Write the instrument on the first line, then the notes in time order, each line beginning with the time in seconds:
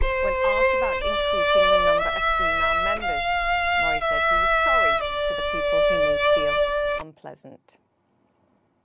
violin
0.01 C5
1.01 D5
1.99 E5
3.00 F5
4.00 E5
5.00 D5